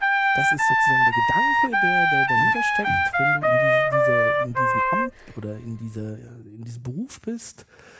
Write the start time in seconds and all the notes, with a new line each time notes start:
0.00 G5
0.57 A5
1.11 A#5
1.71 G5
2.27 A5
2.55 G#5
2.83 G5
3.12 F5
3.41 D#5
3.91 D5
4.55 C5